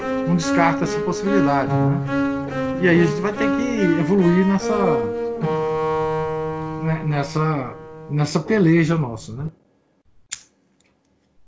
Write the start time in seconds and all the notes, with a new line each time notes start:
0.00 C4
0.41 C#4
0.83 G#3
1.25 C#4
1.67 C#3
2.06 C#4
2.50 C4
2.94 G#3
3.34 C#4
3.76 D4
4.20 D#4
4.60 A#3
5.42 D#3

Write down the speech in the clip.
não descarto essa possibilidade, né? E aí a gente vai ter que evoluir nessa né, nessa nessa peleja nossa, né?